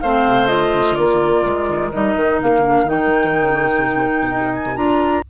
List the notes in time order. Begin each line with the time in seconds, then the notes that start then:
0.00 A3 C4 C5 F5
0.47 F4 D#5
0.94 A#3 A#4 D5
1.44 G#3
1.92 G3 D#4 D#5
2.15 D#3
2.42 A#3 F5
2.64 D4
2.85 D#3 D#4 G5
4.30 D#4
4.53 G#5
4.75 D4 F4 A#5